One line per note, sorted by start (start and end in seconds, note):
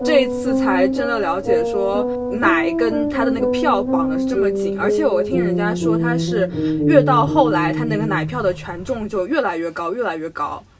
0.00 0.46 B3
0.46 0.94 C4
0.95 1.44 C#4
1.45 1.92 A#3
1.92 2.41 B3
2.42 2.90 E4
2.90 3.12 D4
3.12 3.37 C4
3.39 3.86 B3
3.86 4.33 C4
4.33 4.80 G3
4.80 5.29 G#3
5.32 5.80 F3
5.80 6.26 E3
6.26 6.50 F3
6.53 6.77 D#3
6.77 7.25 D3
7.26 8.23 D#3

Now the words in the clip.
这一次才真的了解，说奶跟它的那个票绑的是这么紧，而且我听人家说，它是越到后来，它那个奶票的权重就越来越高，越来越高。